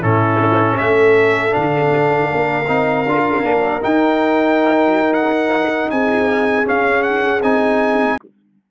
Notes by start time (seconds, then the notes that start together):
0.00 A2 C#4 E4 A4
0.77 A3 A4 E5
1.50 D4 F5
1.56 D3
2.30 A#3 A#4
2.67 C4 D#4
3.06 D4 F4
3.43 A#3 D4
3.81 D#4 G5
5.13 F#5
5.90 C4 G#4 G#5
6.64 C#4 F5
7.03 F#5
7.41 C4 D#4 G#5